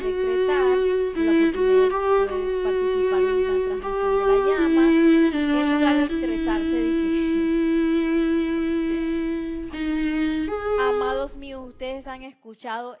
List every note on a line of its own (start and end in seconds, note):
0.00 1.14 F#4
1.15 1.53 E4
1.54 1.90 F#4
1.90 2.28 G4
2.29 3.80 F#4
3.82 4.57 G4
4.57 5.32 E4
5.32 6.08 D4
6.09 9.70 E4
9.72 10.47 D#4
10.47 11.23 G#4